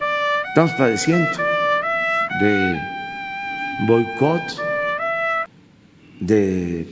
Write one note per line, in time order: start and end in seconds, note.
0.00 0.44 D5
0.44 1.12 F#5
1.12 1.35 E5
1.37 1.82 D5
1.82 2.28 E5
2.29 2.73 F#5
2.73 4.55 G5
4.57 4.99 D5
4.99 5.44 E5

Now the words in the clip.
Estamos padeciendo de boicot de